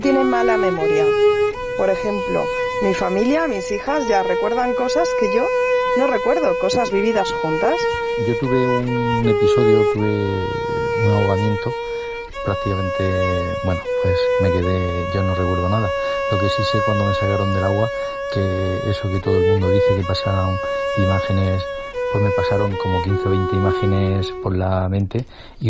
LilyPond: \new Staff \with { instrumentName = "violin" } { \time 4/4 \tempo 4 = 78 fis'4 gis'4 b'2~ | b'4 ais'4 b'2~ | b'4 ais'2 b'8 ais'8 | gis'4 ais'2. |
cis''2 b'4 cis''4~ | cis''1~ | cis''4 a'8 b'8 cis''2~ | cis''8 b'4 ais'8 fis'2 | }